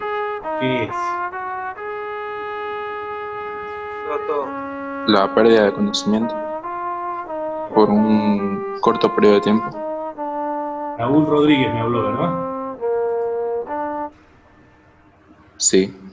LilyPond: \new Staff \with { instrumentName = "trombone" } { \time 4/4 \tempo 4 = 136 gis'4 dis'4 f'4 fis'4 | gis'1~ | gis'2 cis'2~ | cis'2 dis'4 f'4~ |
f'8 dis'4 d'16 c'16 d'4 g'4 | f'2 dis'4 d'4~ | d'4 dis'4 d'4 c'4~ | c'4 ais2 d'4 | }